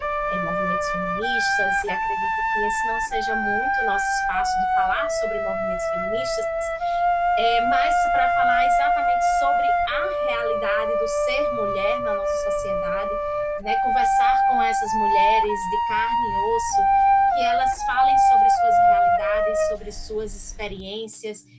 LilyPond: \new Staff \with { instrumentName = "flute" } { \time 4/4 \tempo 4 = 97 d''2 g''4 a''4~ | a''4 g''2 fis''4 | e''2. f''4~ | f''1 |
d''1~ | d''2 g''2 | a''4 ais''2 g''4 | f''8 g''16 gis''16 g''4 f''4 dis''4 | }